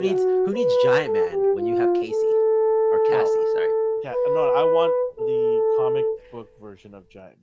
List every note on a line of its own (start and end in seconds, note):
0.00 0.51 F#4
0.53 1.04 B4
1.04 1.30 A4
1.31 1.56 G4
1.56 2.07 F4
2.07 4.10 A4
4.10 5.12 B4
5.17 6.20 A4